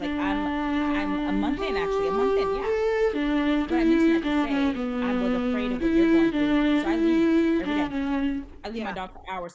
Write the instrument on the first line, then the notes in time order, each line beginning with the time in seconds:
viola
0.00 D4
1.57 G4
2.63 A4
3.13 D4
3.69 E4
4.23 D4
4.48 C#4
4.74 B3
5.80 E4
6.32 D4
6.84 E4
7.64 D4
7.90 C#4